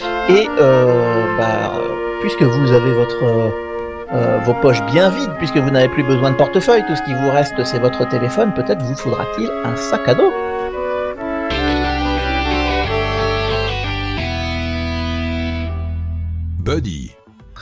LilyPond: <<
  \new Staff \with { instrumentName = "flute" } { \time 4/4 \tempo 4 = 140 f''4 d''4 c''2 | d''1~ | d''4. f''2 dis''8~ | dis''4. cis''2 fis''8~ |
fis''8 f''4 dis''2~ dis''8~ | dis''2 e''2 | fis''4 d''4 e''4 fis''4 | g''4 fis''4 e''2 | }
  \new Staff \with { instrumentName = "oboe" } { \time 4/4 c''4 ais'4 a'2 | ais'1~ | ais'4. a'4 ais'4.~ | ais'8 gis'2.~ gis'8~ |
gis'1~ | gis'4 c''4 cis''2~ | cis''4 b'4 a'2 | b'4 a'8 b'8 cis''2 | }
  \new Staff \with { instrumentName = "clarinet" } { \time 4/4 f'8 c'8 d'8 dis'8 f'2~ | f'1~ | f'4. c'4 cis'4.~ | cis'8 c'4 f'2 dis'8~ |
dis'8 cis'4 c'2~ c'8~ | c'4 gis'2. | fis'2 e'4 d'4~ | d'8 e'8 fis'8 g'8 a'2 | }
  \new Staff \with { instrumentName = "bassoon" } { \time 4/4 a4 ais4 f2 | ais1~ | ais4. f4 ais8 gis8 fis8~ | fis8 gis4 cis2~ cis8~ |
cis4. gis2~ gis8~ | gis2 cis'2 | ais4 b4 cis'4 d'4 | b8 cis'8 d'4 a2 | }
>>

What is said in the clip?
Et euh, bah, puisque vous avez votre euh, vos poches bien vides, puisque vous n'avez plus besoin de portefeuille, tout ce qui vous reste c'est votre téléphone, peut-être vous faudra-t-il un sac à dos. Buddy.